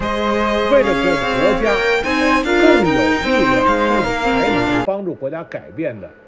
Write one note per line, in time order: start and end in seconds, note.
0.00 0.81 G#3
0.00 1.62 G#4
0.00 0.80 C5
0.00 0.82 D#5
0.80 1.21 C#4
0.80 2.01 C#5
0.80 1.63 F5
1.21 1.62 C4
1.63 2.04 A#3
1.63 2.04 A#4
1.63 2.03 G5
2.03 2.43 C4
2.03 2.44 D#4
2.03 2.44 C5
2.03 2.43 G#5
2.43 2.84 D4
2.43 2.83 F4
2.43 3.24 A#4
2.43 2.84 F5
2.83 4.23 D#4
2.83 3.22 D#4
2.83 3.65 G5
3.22 3.63 C4
3.22 4.03 C5
3.66 4.04 G#3
3.66 4.85 F5
4.03 4.45 A#3
4.03 4.63 A#4
4.23 4.43 C4
4.46 4.85 A#2
4.46 4.85 D4
4.70 4.85 G#4